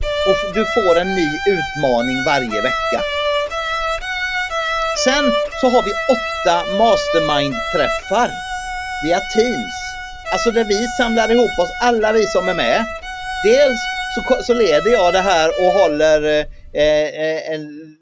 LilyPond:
\new Staff \with { instrumentName = "violin" } { \time 4/4 \tempo 4 = 120 d''4 e''4 g''2 | fis''4 e''4 d''4 e''4 | fis''4 e''4 d''4 e''4~ | e''4 d''2 e''4 |
fis''1~ | fis''8 e''8 fis''2. | e''2 fis''2~ | fis''4 e''2 d''4 | }